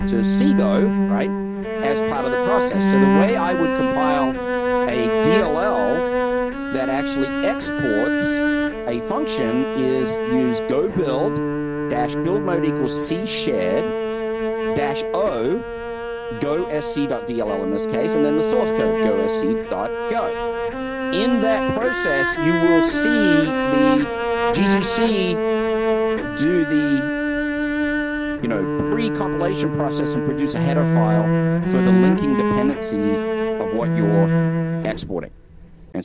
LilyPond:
\new Staff \with { instrumentName = "cello" } { \time 4/4 \tempo 4 = 55 g4. a8 b8 g8 c'4 | b8 a8 b4 cis'4 d'4 | a2 d2 | a2 ais2 |
a2 ais4 c'4 | f'8 e'8 d'8 c'8 ais8 g16 ais16 a4 | d'2 d2 | e4 fis8 gis8 a4 e4 | }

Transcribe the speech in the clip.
to CGO, right, as part of the process. So the way I would compile a DLL that actually exports a function is use go build dash build mode equals C shared dash O go sc.dll in this case, and then the source code go sc.go. In that process, you will see the GCC do the you know pre-compilation process and produce a header file for the linking dependency of what you're exporting. And